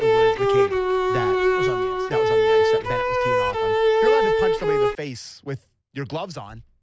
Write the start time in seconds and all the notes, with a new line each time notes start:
0.00 A4
0.37 G4
0.71 F#4
2.10 A4
2.85 B4
3.52 A4
4.61 G#4